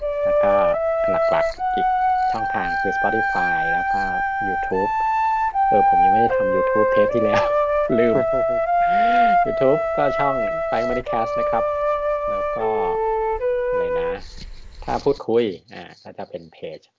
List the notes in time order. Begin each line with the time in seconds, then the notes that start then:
0.00 D5
0.72 E5
1.57 F#5
2.36 G5
4.72 A5
5.52 G5
6.29 C5
7.08 D5
7.88 E5
8.66 F5
9.44 E5
11.06 D5
12.60 A4
13.39 B4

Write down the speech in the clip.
แล้วก็หลักๆอีก ช่องทางคือ Spotify แล้วก็ YouTube เออผมยังไม่ได้ทำ YouTube เทปที่แล้ว ลืม YouTube ก็ช่อง f i ฟ e Money Cast นะครับ แล้วก็อะไรนะถ้าพูดคุยอ่าก็จะเป็นเพจ